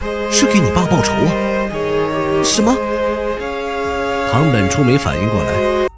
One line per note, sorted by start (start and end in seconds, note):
0.00 0.85 G#3
0.00 0.83 G#4
0.00 0.84 C5
0.00 3.39 D#5
0.83 1.70 G3
0.83 1.67 A#4
0.83 1.26 A#4
1.27 1.70 C5
1.70 2.52 D#3
1.70 2.12 G#4
1.70 2.56 C#5
2.13 2.52 G4
2.52 3.37 G#3
2.52 5.48 G#4
2.52 3.40 C5
3.39 5.06 C#4
3.39 5.09 C#5
3.39 5.05 F5
5.05 5.88 G#3
5.05 5.88 C5
5.05 5.88 D#5
5.50 5.88 F#4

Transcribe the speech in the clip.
是给你爸报仇啊？什么？唐本初没反应过来，